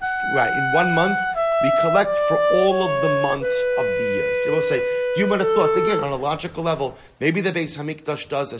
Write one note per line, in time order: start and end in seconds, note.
0.00 1.35 F#5
1.35 2.02 E5
2.02 2.69 D5
2.69 3.36 C#5
3.40 5.39 B4
5.39 6.06 A4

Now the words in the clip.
right, in one month, we collect for all of the months of the year. So you will say, you might have thought, again, on a logical level, maybe the Beis Hamikdash does a